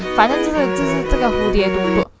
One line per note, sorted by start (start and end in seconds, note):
0.00 0.53 B3
0.00 0.28 D#4
0.00 0.27 F#4
0.00 0.51 D#5
0.27 0.54 E4
0.27 0.52 G#4
0.53 0.78 F#3
0.53 1.82 F#4
0.53 1.03 A#4
0.53 1.05 C#5
0.78 1.04 E3
1.03 1.30 D#3
1.03 1.54 B4
1.03 1.56 D#5
1.30 1.54 B2
1.54 2.03 F#3
1.54 2.03 A#4
1.54 2.03 C#5
1.82 2.03 E4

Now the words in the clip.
反正就是就是这个蝴蝶朵朵。